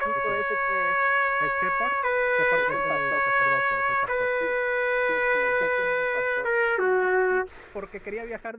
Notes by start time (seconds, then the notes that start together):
0.00 C#5
2.03 B4
2.70 C#5
4.08 B4
6.44 A#4
6.78 F#4